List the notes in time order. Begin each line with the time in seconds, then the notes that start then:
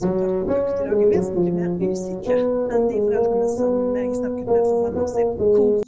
0.01 F#3
0.47 C#4
0.89 G#3
1.13 F#3
1.35 F3
1.79 F#3
2.26 B3
2.71 A#3
2.92 G#3
3.14 A#3
3.57 B3
4.47 A#3
4.95 B3
5.14 A#3
5.38 G#3